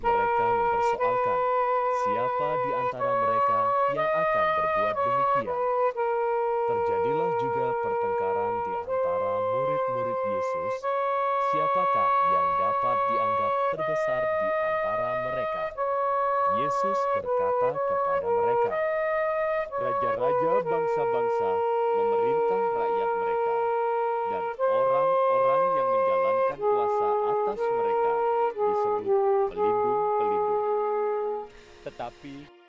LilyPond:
\new Staff \with { instrumentName = "saxophone" } { \time 4/4 \tempo 4 = 61 ais'4 b'2 cis''4 | dis''4 cis''8 b'8 ais'2~ | ais'4 c''2 cis''4~ | cis''2 dis''2 |
cis''4. b'8 cis''8 ais'8 dis''4 | cis''8 b'8 ais'2.~ | ais'4 c''2 gis'4 | ais'4 gis'8 g'8 gis'2 | }